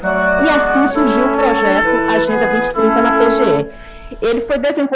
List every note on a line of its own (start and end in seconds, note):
0.00 0.46 F#3
0.00 0.45 A3
0.00 0.93 F#4
0.00 0.88 D5
0.47 0.92 G#3
0.47 0.92 B3
0.88 1.80 A3
0.88 1.36 E4
0.88 1.79 C#5
0.94 1.62 C#4
1.36 2.27 A4
1.62 1.81 D4
1.80 2.71 E3
1.80 2.26 E4
1.80 2.74 B4
2.26 2.71 B3
2.26 2.73 G#4
2.73 3.66 A3
2.73 3.66 C#4
2.73 3.64 E4
2.73 3.65 A4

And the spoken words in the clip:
E assim surgiu o projeto Agenda 2030 na PGE. Ele foi